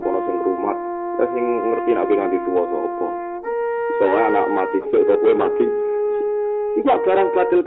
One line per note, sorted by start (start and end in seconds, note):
0.00 3.43 F4
3.43 4.81 A#4
4.82 6.87 G#4
6.87 7.56 A#4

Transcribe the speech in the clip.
kono sing rumat, lah sing ngerti nek nganti tua sapa. Iso anak mati sik kowe mati Iku barang batil